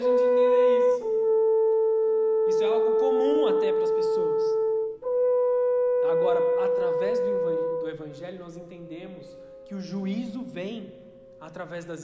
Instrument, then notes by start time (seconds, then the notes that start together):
horn
0.00 B4
1.00 A4
5.02 B4
8.00 C5